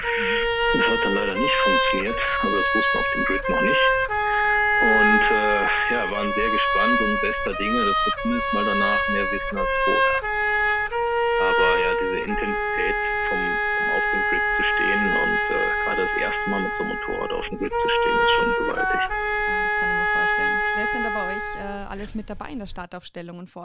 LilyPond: \new Staff \with { instrumentName = "oboe" } { \time 4/4 \tempo 4 = 88 ais'2 c''4 cis''4~ | cis''4 c''4 gis'2~ | gis'4 cis''2 dis''4 | cis''2 c''4 gis'4 |
ais'2 gis'2~ | gis'1~ | gis'2 ais'4. fis'8 | gis'1 | }